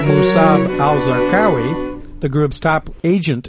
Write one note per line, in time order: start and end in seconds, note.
0.00 0.35 F#4
0.00 0.65 A#4
0.00 0.67 C#5
0.06 0.68 F#3
0.37 0.69 E4
0.67 1.97 B2
0.67 2.00 D4
0.67 1.96 F#4
0.67 1.97 B4